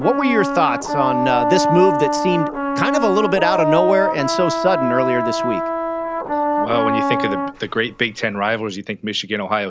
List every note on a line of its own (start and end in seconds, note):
0.00 0.83 C#4
0.87 2.52 D4
2.52 3.36 C#4
3.37 4.17 D#4
4.17 6.25 E4
6.27 6.69 D4
6.70 7.54 C#4